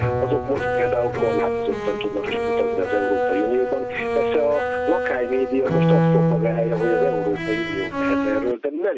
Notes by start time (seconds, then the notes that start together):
0.00 B2
0.58 B3
1.16 A#3
1.71 G#3
2.29 A#3
2.83 B3
3.97 A#3
4.53 B3
5.69 E3
6.78 B3
7.36 E4
7.91 C#4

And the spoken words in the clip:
azok most például korlátozottan tudnak csak utazni az Európai Unióban. Persze a lakály média most azt propagálja, hogy az Európai Unió tehet erről, de nem